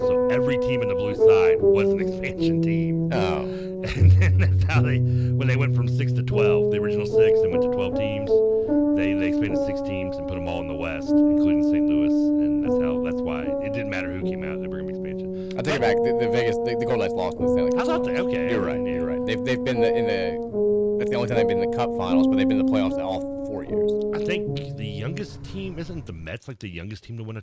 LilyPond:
\new Staff \with { instrumentName = "tuba" } { \time 4/4 \tempo 4 = 76 b4. a8 g8 fis8 e4 | fis4 fis,4 b,2 | gis4 a8 b8 cis'8 a8 d'4 | cis'2 d'2 |
b4 cis'4 fis2 | ais2 b2~ | b4 ais4 gis4 ais4 | c'4 cis'4 gis4 cis4 | }